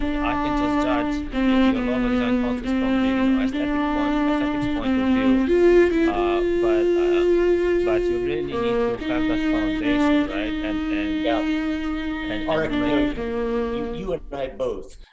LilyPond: \new Staff \with { instrumentName = "viola" } { \time 4/4 \tempo 4 = 137 d'2. c'4 | b2 c'2 | d'2. c'4~ | c'8 f'4 e'8 f'2~ |
f'2.~ f'8 ais8~ | ais8 dis'2 d'4 dis'8~ | dis'1~ | dis'4 d'4 ais2 | }